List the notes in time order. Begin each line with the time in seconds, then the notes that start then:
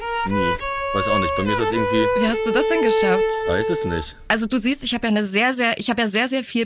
0.00 A#4
0.29 B4
0.59 C#5
1.45 B4
1.59 A4
1.72 B4
2.32 A4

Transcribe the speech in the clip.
nie. Weiß auch nicht. Bei mir ist das irgendwie, Wie hast du das denn geschafft? weiß es nicht. Also du siehst, ich habe ja eine sehr, sehr, ich habe ja sehr, sehr viel